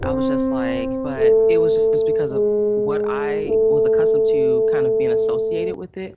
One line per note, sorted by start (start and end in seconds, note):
0.03 1.16 C4
1.16 2.28 A3
2.28 3.44 G#3
3.46 5.74 A3